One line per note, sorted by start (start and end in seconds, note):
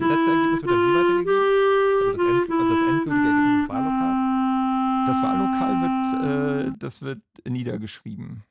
0.00 0.61 E4
0.64 1.24 F4
1.24 2.15 G4
2.15 2.46 F4
2.47 3.06 E4
3.06 3.67 D4
3.70 6.75 C4